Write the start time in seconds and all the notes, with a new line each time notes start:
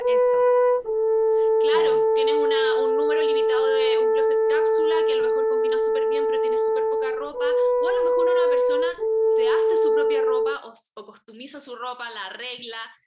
0.00 B4
0.84 A4
7.33 B4
8.98 A4